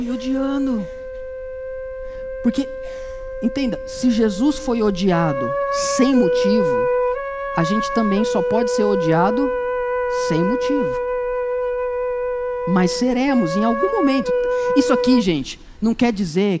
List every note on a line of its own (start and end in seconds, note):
0.00 5.08 C5
5.11 6.12 C#5
6.12 7.14 B4
7.14 8.16 C#5
8.16 13.24 B4
13.25 14.24 C#5
14.24 15.25 B4